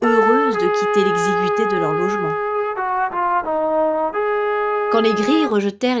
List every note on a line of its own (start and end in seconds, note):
0.02 0.53 A4
0.53 2.76 G#4
2.76 3.11 F#4
3.11 3.44 F4
3.44 4.13 D#4
4.13 5.51 G#4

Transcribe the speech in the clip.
heureuses de quitter l'exiguïté de leur logement. Quand les grilles rejetèrent